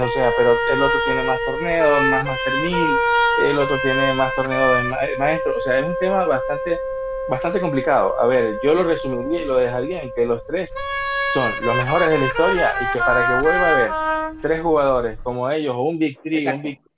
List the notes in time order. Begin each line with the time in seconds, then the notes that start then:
0.01 A#4
1.78 A4
2.25 C5
2.71 A#4
3.58 C5
4.50 D5
4.93 C5
10.75 C#5
11.61 C5
11.86 C#5
12.11 C5
12.34 A#4
12.55 G#4
12.73 G4
12.98 F4
13.44 G4
13.87 D#4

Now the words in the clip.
O sea, pero el otro tiene más torneos, más Master 1000, el otro tiene más torneos de ma- maestros, o sea, es un tema bastante, bastante complicado. A ver, yo lo resumiría y lo dejaría en que los tres son los mejores de la historia y que para que vuelva a haber tres jugadores como ellos, o un Big Three, un Exacto, Big,